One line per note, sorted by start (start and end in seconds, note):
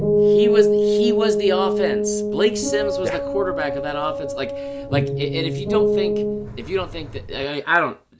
0.00 2.62 G#3
2.62 4.90 C#4
4.91 5.65 C#3
5.65 6.41 G#3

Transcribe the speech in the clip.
He was he was the offense. Blake Sims was the quarterback of that offense. Like like and if you don't think if you don't think that I, I don't